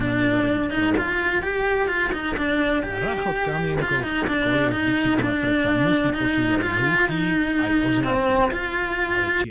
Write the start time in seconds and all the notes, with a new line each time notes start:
0.00 D4
0.70 D#4
0.97 F4
1.42 G4
1.87 F4
2.12 D#4
2.37 D4
2.82 G4
3.81 F4
4.03 D#4
4.27 D4
4.71 D#4
5.21 D4
6.13 D#4
6.62 F4
7.09 D#4
8.03 C4
8.51 F4